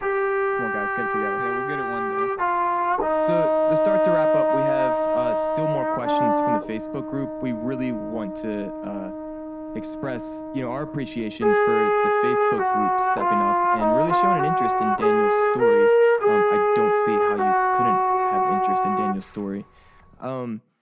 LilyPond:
\new Staff \with { instrumentName = "trombone" } { \time 4/4 \tempo 4 = 100 g'1 | f'4 dis'2.~ | dis'2 d'4 dis'4~ | dis'1~ |
dis'2. gis'4~ | gis'4 fis'4 f'4 dis'8 f'8 | fis'4 gis'4 ais'4 gis'4~ | gis'4 fis'2. | }